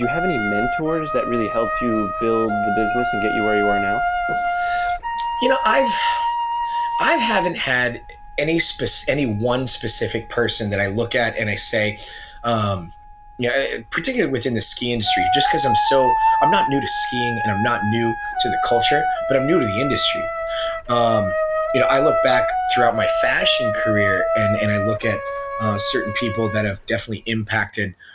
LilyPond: \new Staff \with { instrumentName = "flute" } { \time 4/4 \tempo 4 = 72 f''4 dis''2 f''4~ | f''2 ais''2~ | ais''4 gis''2.~ | gis''1~ |
gis''2 fis''8 gis''8 a''4 | gis''2 fis''4 e''4~ | e''4 dis''4 e''4 fis''8 e''8 | dis''4 e''8 dis''8 cis''2 | }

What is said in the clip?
you have any mentors that really helped you build the business and get you where you are now? You know, I've I haven't had any spec- any one specific person that I look at and I say, um, know, particularly within the ski industry, just because I'm so I'm not new to skiing and I'm not new to the culture, but I'm new to the industry. Um, you know, I look back throughout my fashion career and and I look at uh, certain people that have definitely impacted